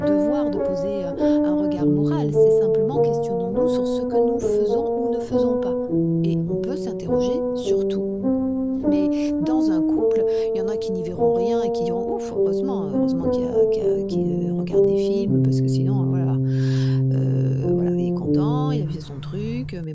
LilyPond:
\new Staff \with { instrumentName = "tuba" } { \time 4/4 \tempo 4 = 102 d'4 cis'4 d'4 d4 | a4 ais4 b4 ais8 gis8 | ais4 b4 e4 fis4 | b4 g4 c'4 d'4 |
dis'4 a2 ais4~ | ais4 g4 c'8 b8 a8 g8 | f4 g4 c2~ | c2 f4 d4 | }